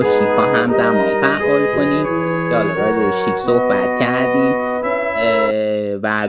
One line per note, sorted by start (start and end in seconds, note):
0.00 0.67 G#3
0.00 0.67 B3
0.00 0.66 D#4
0.00 0.69 G#4
0.66 1.37 G3
0.66 1.36 D#4
0.66 1.35 A#4
0.66 2.04 D#5
1.38 1.72 G#3
1.38 2.75 G#4
1.38 2.75 B4
1.74 2.07 F#3
2.04 2.76 E3
2.04 3.42 C#5
2.75 3.43 F#3
2.75 4.81 F#4
2.75 3.44 A#4
3.43 4.81 B3
3.43 5.17 B4
3.43 4.83 D#5
4.81 5.51 C#4
4.81 5.50 E4
4.81 5.51 E5
5.19 5.51 A#4